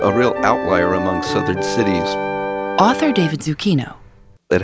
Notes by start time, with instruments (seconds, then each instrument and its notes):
0.00 tuba B3, trombone G4, horn D5, trumpet G5
0.34 tuba C4, trumpet A5
0.65 tuba D4
0.94 trombone F#4
1.22 tuba D3, horn A4
1.53 tuba G3, trombone D4, horn B4, trumpet G5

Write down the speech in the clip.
a real outlier among southern cities. Author David Zucchino It